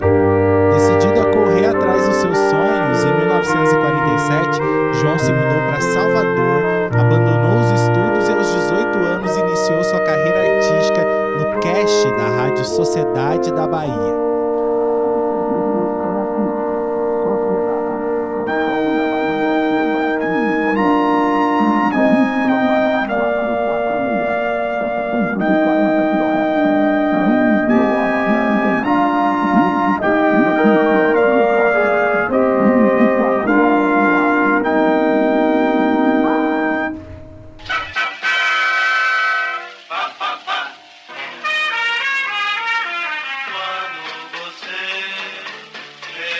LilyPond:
<<
  \new Staff \with { instrumentName = "trumpet" } { \time 4/4 \tempo 4 = 52 g'4. a'8 ais'2 | c''2 ais'2 | dis''2 c''4 f''4~ | f''1 |
g''4. gis''8 ais''4 gis''8 g''8 | f''2 g''2 | gis''4 ais''4 g''4 f''4 | dis''4 f''4 g''2 | }
  \new Staff \with { instrumentName = "horn" } { \time 4/4 d'2 g'8 a'8 ais'4~ | ais'4 a'4 f'2 | ais'2 gis'8 fis'8 f'4 | ais'1~ |
ais'2. dis''4 | d''2 dis''2~ | dis''4 f''4 dis''4 d''4 | c''4 ais'2. | }
  \new Staff \with { instrumentName = "trombone" } { \time 4/4 ais4. c'8 d'4 f'4 | g'8 dis'8 c'8 f'16 dis'16 d'2 | dis'2.~ dis'8 c'8 | d'1 |
dis'2 f'4 dis'4 | ais'1 | g'4 f'4 g'8 ais'4 gis'8 | g'4 f'4 dis'2 | }
  \new Staff \with { instrumentName = "tuba" } { \time 4/4 g,4 g4. f8 dis8 d8 | dis8 c8 f4 ais,4 gis4 | fis4 g4 gis4 a4 | ais1 |
dis'2 d'4 c'4 | ais2 dis'4 d'4 | c'4 d'4 dis'4 ais4 | c'4 d'4 dis'2 | }
>>